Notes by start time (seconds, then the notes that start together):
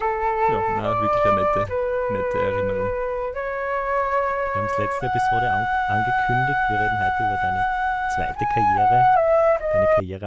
0.00 A4
0.83 D5
1.69 B4
3.33 C#5
5.00 F#5
8.35 G#5
8.77 F#5
9.16 E5
9.59 D#5